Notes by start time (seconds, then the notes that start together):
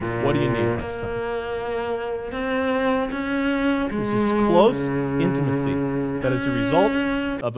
0.00 A#2
0.79 A#3
2.32 C4
3.11 C#4
3.90 G#3
4.67 C#3
6.22 C#4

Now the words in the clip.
What do you need, my son? This is close intimacy that is a result of